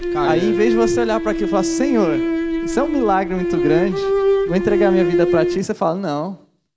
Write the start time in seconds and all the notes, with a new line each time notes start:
0.00 F4
1.10 E4
3.36 F4
3.91 G4
4.47 F4